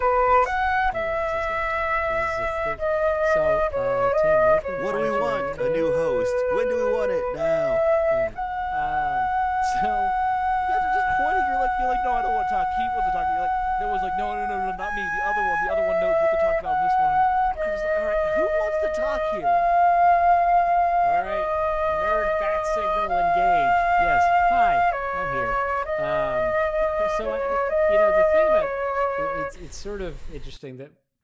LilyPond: \new Staff \with { instrumentName = "flute" } { \time 4/4 \tempo 4 = 65 b'8 fis''8 e''2 dis''4 | cis''8 dis''8 cis''4 b'2 | e''4 fis''2.~ | fis''1 |
gis''4 e''4 fis''4 dis''4~ | dis''4 f''2 dis''4~ | dis''4 f''2 cis''4 | dis''4. cis''8 dis''4 cis''4 | }